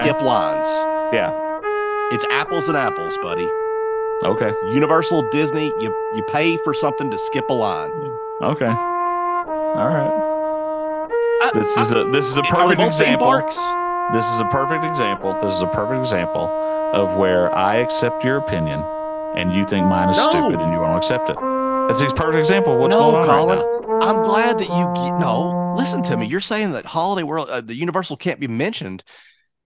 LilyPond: \new Staff \with { instrumentName = "trombone" } { \time 4/4 \tempo 4 = 73 dis'2 gis'4 g'4 | a'1~ | a'2~ a'8 f'4 dis'8~ | dis'4. ais'8 gis'8 g'8 f'8 dis'8~ |
dis'8 f'2 dis'4.~ | dis'1 | d'4 dis'4 c'4 ais4~ | ais4 a4 f2 | }